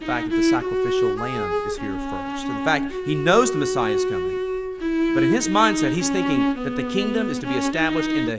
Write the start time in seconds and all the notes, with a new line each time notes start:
0.01 D#4
0.30 E4
0.60 F#4
1.17 G#4
1.77 C#4
2.90 F#4
4.81 E4
5.39 D#4
5.98 C#4
6.55 B3
7.43 C#4
7.72 D#4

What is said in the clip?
fact that the sacrificial lamb is here first. And the fact he knows the Messiah is coming. But in his mindset, he's thinking that the kingdom is to be established in the